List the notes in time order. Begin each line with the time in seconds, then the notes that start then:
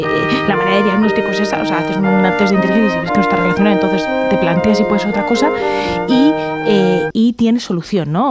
0.00 D#3 G4 A#4 D#5
0.52 A#3 F4 D5
1.01 G3 D#4 D#5
1.50 D#3 G5
2.03 A#3 D4 F5
2.53 C4 D#4 G4 D#5
2.80 C5
3.05 D4 F4 A#4 F5
3.54 D#4 G5
4.06 C4 C5
4.56 G#3 F5
4.83 F3
5.09 A#3 D4 A#4
5.32 G#3 C4
5.58 G3 D4
5.84 F3
6.08 D#3 D#4 G5
6.62 A#3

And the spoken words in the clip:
la manera de diagnóstico es esa. O sea, haces un test de inteligencia y si ves que no está relacionado, entonces te planteas si puede ser otra cosa. Y, y tiene solución, ¿no?